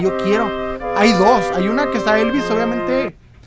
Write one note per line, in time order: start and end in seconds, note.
0.00 0.80 C4
0.00 0.79 G4
0.00 0.79 C5
0.00 0.77 D#5
0.79 1.55 B3
0.79 1.18 G#4
0.79 1.56 D5
0.79 1.56 F5
1.18 2.33 G4
1.55 2.32 C4
1.55 3.08 C5
1.55 1.94 D#5
1.95 2.34 D5
2.33 3.08 F3
2.33 2.71 G#4
2.33 3.08 D#5
2.71 3.08 F4